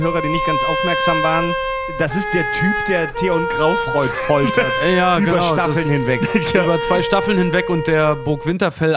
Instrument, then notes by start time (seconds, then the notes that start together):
oboe
0.00 C5
2.08 G#4
3.14 A#4
4.15 C5
5.19 A#4